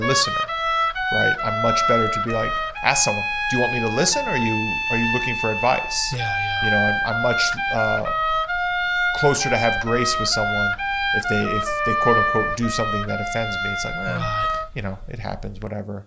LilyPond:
\new Staff \with { instrumentName = "oboe" } { \time 4/4 \tempo 4 = 131 cis''8 dis''8 e''4 fis''4 e''4~ | e''4 dis''4 gis''2~ | gis''4 a''2.~ | a''4. g''2 f''8~ |
f''8 g''8 f''8 dis''4 f''4.~ | f''8 g''4 dis''4 f''4 g''8~ | g''8 f''8 dis''8 d''2 dis''8~ | dis''8 f''2~ f''8 dis''4 | }